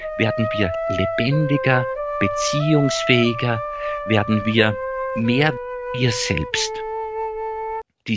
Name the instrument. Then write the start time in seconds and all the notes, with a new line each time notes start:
flute
0.00 D#5
0.62 E5
1.30 C5
1.95 D5
2.59 E5
3.24 D5
4.56 C5
5.22 B4
6.52 A4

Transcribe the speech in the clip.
werden wir lebendiger, beziehungsfähiger, werden wir mehr wir selbst. Die